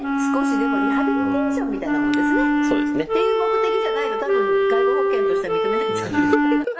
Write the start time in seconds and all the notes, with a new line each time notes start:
0.00 C#4
1.83 D4
3.06 A4
4.25 G4
5.45 A4
6.10 D4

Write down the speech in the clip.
少しでもリハビリテーションみたいなもんですね、そうですね。っていう目的じゃないと多分介護保険としては認めないんじゃないですか